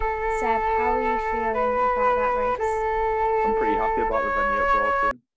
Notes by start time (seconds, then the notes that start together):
0.00 A4
1.54 B4
2.58 A4
4.12 C#5